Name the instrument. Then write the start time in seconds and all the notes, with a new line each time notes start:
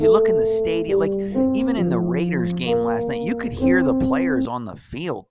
tuba
0.00 A3
0.88 G3
1.34 C4
1.76 F3
2.65 A#3
3.60 C4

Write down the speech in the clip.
You look in the stadium, like even in the Raiders game last night, you could hear the players on the field